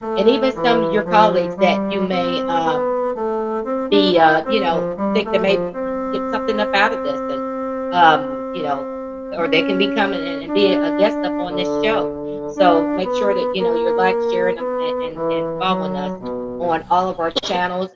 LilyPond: \new Staff \with { instrumentName = "bassoon" } { \time 4/4 \tempo 4 = 115 a4 e4 f4 g4 | c'4 b4 a4 c'8 d'8 | e'8 c'8 f8 g8 a8 f8 c'4~ | c'1~ |
c'2 cis'2 | d'2 d2 | d'4 b4 ais2 | b4 e4 fis4 b,4 | }